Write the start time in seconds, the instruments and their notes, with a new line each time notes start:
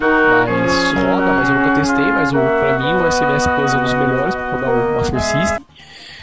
0.00 bassoon D#3, clarinet D#4, oboe F#4, flute A#4
0.45 bassoon F3, clarinet C#4, oboe G#4, flute C#5
0.94 bassoon F#3, flute A#4
1.18 oboe F#4
1.39 bassoon C#3, flute G#4
1.87 oboe F4
2.32 bassoon A#3, oboe F#4, flute E5
2.78 clarinet B3, bassoon B3, flute D#5
3.70 bassoon B2
4.65 bassoon A#3
5.10 bassoon G#3, oboe G#4, flute E5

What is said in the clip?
Mas roda, mas eu nunca testei. Mas o, pra mim o SMS Plus é um dos melhores para rodar o Master System.